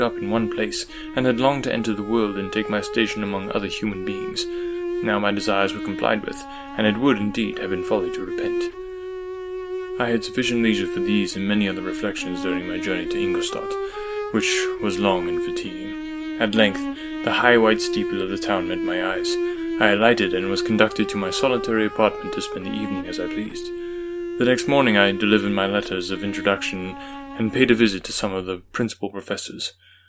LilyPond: \new Staff \with { instrumentName = "viola" } { \time 4/4 \tempo 4 = 69 f'4 dis'4 gis'2~ | gis'8 fis'8 f'4 dis'4 cis'4~ | cis'8 fis'4 f'8 fis'2 | f'4 dis'4 cis'8 dis'8 f'8 g'8 |
gis'8 fis'8 f'4 dis'4 cis'8 dis'8 | f'4 e'4 f'8 e'8 f'4 | g'4 gis'4 cis'8 dis'8 f'4~ | f'2 dis'8 cis'4. | }